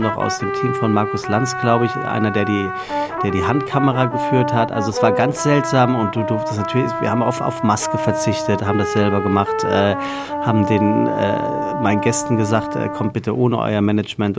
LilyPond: \new Staff \with { instrumentName = "trombone" } { \time 4/4 \tempo 4 = 146 e'8 fis'8 g'2 fis'4~ | fis'2. d'8 e'16 fis'16 | g'4 fis'8 e'8 d'4. cis'8 | b4 e'2 dis'4 |
e'2. dis'4~ | dis'4 gis'2 a'4 | cis'4 d'2.~ | d'1 | }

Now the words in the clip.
noch aus dem Team von Markus Lanz, glaube ich, einer, der die, der die Handkamera geführt hat. Also es war ganz seltsam und du durftest natürlich, wir haben auf, auf Maske verzichtet, haben das selber gemacht, äh, haben den äh, meinen Gästen gesagt, äh, kommt bitte ohne euer Management